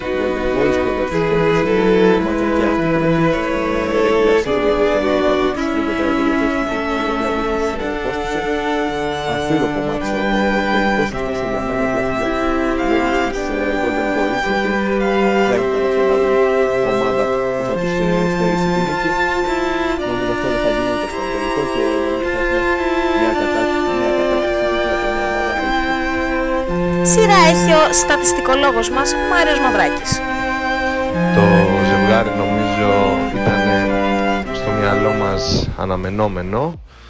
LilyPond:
<<
  \new Staff \with { instrumentName = "violin" } { \time 4/4 \tempo 4 = 54 b'2. cis''4 | d''4 e''2 fis''4~ | fis''4 g''4 e''4. f''8 | g''4. f''8 e''2 |
a''2 ais''2 | a''2 g''2 | a''2 gis''4 g''4 | gis''8 g''8 f''4 g''8 f''8 e''4 | }
  \new Staff \with { instrumentName = "violin" } { \time 4/4 fis'4 gis'8 a'8 b'4. a'8 | gis'8 fis'8 e'4 a'2~ | a'4 b'4 g'2~ | g'4 b'4 c''2~ |
c''2 d''4 c''4~ | c''4 d''2 c''4~ | c''2 b'4 c''4~ | c''2 b'4 g'4 | }
  \new Staff \with { instrumentName = "viola" } { \time 4/4 dis'4 e'2. | d'4 cis'2 d'4~ | d'2 c'4 e'4 | d'4 g'2. |
f'2. g'4 | f'2. e'4 | f'2. dis'4~ | dis'4 d'8 c'8 d'4 c'4 | }
  \new Staff \with { instrumentName = "cello" } { \time 4/4 b4 e8 fis8 gis8 e8 a4 | b4 cis'4 a4 d'4 | d4 g4 c4 c'4 | b4 g4 c'4 c4 |
f4 f'8 e'8 d'4 e'4 | f'8 e'8 d'8 c'8 ais4 c'4 | f4 f'4 d'4 c'4 | f8 g8 gis4 g4 c4 | }
>>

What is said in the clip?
Golden Boys κόντρα στους Scorpios οι οποίοι τερμάτισαν και αυτοί πρώτοι στην ε, regular season. Είχαν και μία ήττα από τους Frigo Driver η οποία δεν τους κόστησε. Αμφίροπο μάτσο τελικός, ωστόσο για μένα η πλάστιγκα γέννη στους ε, Golden Boys οι οποίοι δεν έχουν καταφέρει να βρουν ομάδα που θα τους ε, στερήσει τη νίκη. Νομίζω αυτό δεν θα γίνει ούτε στον τελικό και νομίζω θα έχουμε μια, κατά... μια κατάκτηση τίτλου από μια ομάδα αίτητη. Σειρά έχει ο στατιστικολόγος μας Μάριος Μαυράκης. Το ζευγάρι νομίζω ήταν στο μυαλό μας αναμενόμενο,